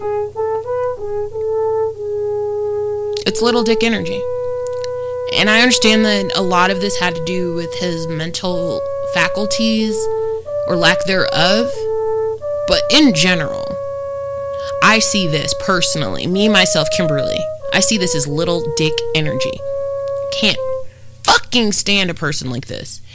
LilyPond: \new Staff \with { instrumentName = "horn" } { \time 4/4 \tempo 4 = 92 gis'8 a'8 b'8 gis'8 a'4 gis'4~ | gis'4 a'4 b'2~ | b'1~ | b'4 cis''2 a'4 |
d''4 cis''4 a'4 d''4 | cis''1~ | cis''4 dis''2 cis''8 b'8 | ais'4. c''8 cis''4. c''8 | }